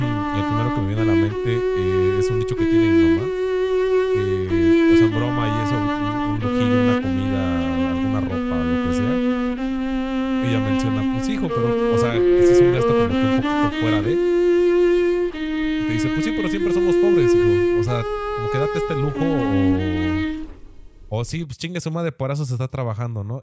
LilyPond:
\new Staff \with { instrumentName = "viola" } { \time 4/4 \tempo 4 = 94 d'4. e'8 fis'2 | e'4 fis'2 e'4 | d'2 b4 c'4~ | c'4 b2 c'4~ |
c'2 ais4 f4 | ais8 c'8 d'8 dis'8 f'2 | dis'2 f'2 | gis'2 cis'4 dis'4 | }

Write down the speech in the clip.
El primero que me viene a la mente eh, es un dicho que tiene mi mamá. Que, o sea, en broma y eso, un, un lujillo, una comida, alguna ropa o lo que sea. Ella menciona, pues hijo, pero, o sea, que sí es un gasto como que un poquito fuera de. Y te dice, pues sí, pero siempre somos pobres, hijo. O sea, como que date este lujo o. O sí, pues chingue su madre, por se está trabajando, ¿no?